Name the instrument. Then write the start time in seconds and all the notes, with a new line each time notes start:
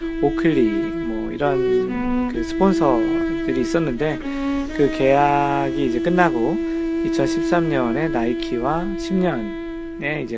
viola
0.00 E4
1.41 F#4
1.87 B3
2.34 E4
3.97 D#4
4.21 C#4
4.68 D#4
5.16 E4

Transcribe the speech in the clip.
오클리, 뭐 이런 그 스폰서들이 있었는데 그 계약이 이제 끝나고 2013년에 나이키와 10년 에 이제